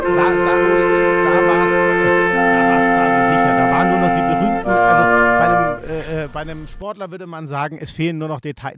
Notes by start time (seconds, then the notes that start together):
0.00 F4 A4 C5
0.06 F3
2.31 C4 F5
4.62 A#2 A#3 F4 D5